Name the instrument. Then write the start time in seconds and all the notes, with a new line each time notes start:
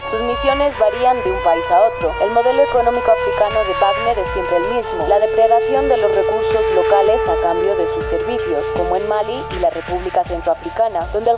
violin
0.00 C#5
0.73 B4
2.07 A#4
2.77 B4
3.44 C#5
4.14 B4
4.82 A4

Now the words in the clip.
Sus misiones varían de un país a otro. El modelo económico africano de Wagner es siempre el mismo, la depredación de los recursos locales a cambio de sus servicios, como en Mali y la República Centroafricana, donde el